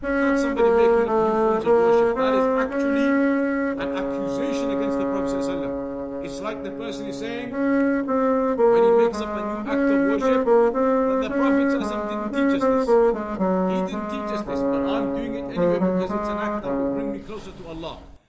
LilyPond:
\new Staff \with { instrumentName = "bassoon" } { \time 4/4 \tempo 4 = 112 cis'4 ais4 a4 ais4 | c'4 cis'2 cis4~ | cis1~ | cis2 cis'4 c'4 |
ais4 gis4 cis'4 c'8 ais8 | c'4 cis'4 gis4 cis'8 c'8 | ais8 gis8 fis4 gis4 cis4~ | cis4 f8 fis8 gis4 cis4 | }